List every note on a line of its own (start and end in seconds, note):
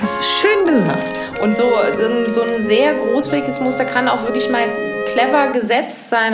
0.00 0.63 C#4
0.00 0.63 F4
0.00 1.29 G#4
0.00 0.65 C#5
0.63 1.31 C4
0.63 1.28 D#4
0.63 1.30 D#5
1.30 1.64 A#3
1.30 2.61 A#4
1.30 2.61 C#5
1.30 1.96 F5
1.64 1.94 G#3
1.94 2.60 F#3
1.94 3.26 D#5
2.61 3.23 G#3
2.61 5.53 G#4
2.61 3.25 C5
3.23 4.21 C#3
3.23 4.88 C#5
3.23 4.25 F5
4.23 5.53 G#3
4.23 5.53 D#5
4.90 5.53 C5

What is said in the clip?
Das ist schön gesagt. Und so, so ein sehr großflächiges Muster kann auch wirklich mal clever gesetzt sein.